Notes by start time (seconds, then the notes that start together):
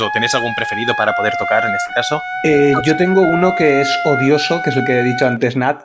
0.00 G#5
1.07 F5
1.88 F#5
3.21 F5
4.30 F#5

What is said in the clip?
o tenéis algún preferido para poder tocar en este caso. Eh, yo tengo uno que es odioso, que es el que he dicho antes, Nat,